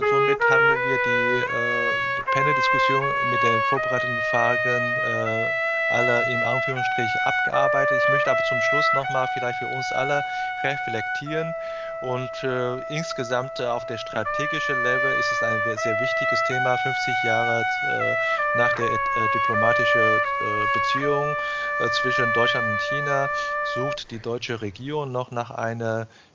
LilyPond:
\new Staff \with { instrumentName = "trumpet" } { \time 4/4 \tempo 4 = 80 gis'8 ais'8 b'4 cis''4 c''4 | cis''4 dis''2 e''4~ | e''4 fis''4 d''4 e''4 | fis''2. e''4~ |
e''2. d''4~ | d''4 e''4 fis''2 | e''8 d''8 cis''4 d''4 cis''4 | d''1 | }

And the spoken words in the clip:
Äh, somit haben wir die äh, Panel-Diskussion mit den vorbereiteten Fragen äh, alle im Anführungsstrich abgearbeitet. Ich möchte aber zum Schluss nochmal vielleicht für uns alle reflektieren und äh, insgesamt äh, auf der strategischen Level ist es ein sehr wichtiges Thema. 50 Jahre äh, nach der äh, diplomatischen äh, Beziehung äh, zwischen Deutschland und China sucht die deutsche Regierung noch nach einer